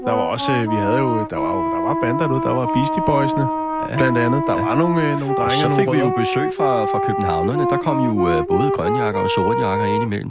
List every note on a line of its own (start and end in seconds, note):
0.00 0.33 B3
0.33 0.63 C#4
0.63 1.28 D#4
1.30 2.59 E4
2.59 3.90 D#4
3.90 5.21 E4
5.22 5.88 G4
5.88 6.53 F#4
6.53 7.49 G4
7.49 7.82 F4
7.82 8.13 D#4
8.13 8.45 F4
8.45 8.78 G4
8.79 9.10 G#4
9.10 10.08 A#4